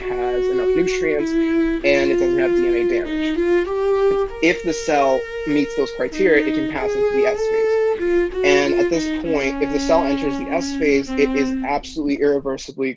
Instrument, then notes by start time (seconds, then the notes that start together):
viola
0.00 F#4
1.18 E4
1.82 F4
3.04 D#4
3.35 F4
3.65 G4
4.29 A#4
6.12 D#4
6.78 G#4
7.36 A4
7.98 F4
8.32 F#4
8.65 F4
8.92 D#4
9.24 C#4
11.06 C4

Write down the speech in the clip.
has enough nutrients, and it doesn't have DNA damage. If the cell meets those criteria, it can pass into the S phase. And at this point, if the cell enters the S phase, it is absolutely irreversibly